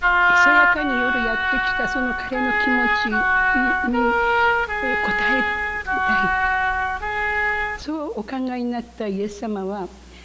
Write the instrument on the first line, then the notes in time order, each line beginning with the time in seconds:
oboe
0.01 F4
0.75 F#4
2.33 G#4
3.10 F#4
3.92 A#4
4.68 G#4
5.85 F#4
7.00 G#4